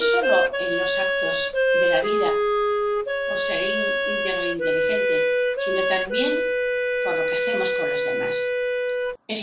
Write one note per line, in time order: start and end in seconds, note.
0.00 0.22 A#4
0.22 0.47 C5
0.52 1.53 C#5
1.53 2.02 C5
2.02 3.04 G#4
3.05 4.58 C#5
4.58 5.56 B4
5.56 6.07 C#5
6.09 9.14 B4